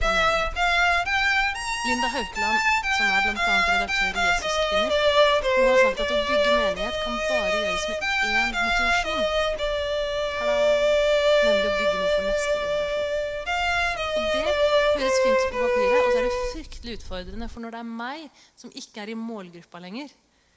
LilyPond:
\new Staff \with { instrumentName = "violin" } { \time 4/4 \tempo 4 = 116 e''4 f''4 g''4 ais''4~ | ais''8 a''4 g''4 f''4 g''8 | f''8 dis''4 d''4 c''4 d''8~ | d''4 dis''2~ dis''8 g''8~ |
g''8 f''4 dis''4 d''4.~ | d''1~ | d''2 f''4 dis''4 | d''4 c''4 b'2 | }